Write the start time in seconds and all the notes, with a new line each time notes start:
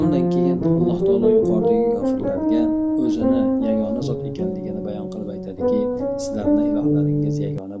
0.00 F3
0.60 E3
0.80 F3
1.00 G3
1.21 A3
1.42 F3
1.60 A#3
2.00 C4
2.23 C#4
2.36 D#4
3.20 C4
3.60 C#4
4.01 C#3
4.37 F#3
5.60 B3
5.99 C#4
6.43 D4
6.81 D3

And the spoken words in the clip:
undan keyin alloh taolo yuqoridagi kofirlarga o'zini yagona zot ekanligini bayon qilib aytadiki sizlarni ilohlaringiz yagona